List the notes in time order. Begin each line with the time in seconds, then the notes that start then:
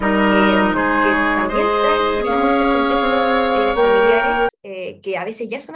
0.00 G3 D#4 A#4 D#5
0.72 G#3 G#4 C5
1.12 C#5
1.48 G#4 C5 D#5
2.23 C#4 C#5 F5
3.00 C4
3.74 A#3 A#4 G5